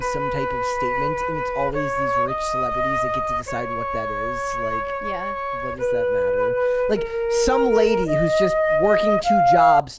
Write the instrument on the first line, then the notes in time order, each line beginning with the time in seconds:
flute
0.00 B4
1.73 C#5
2.27 D#5
3.46 C#5
5.78 B4
6.95 A#4
8.06 D#5
9.23 F5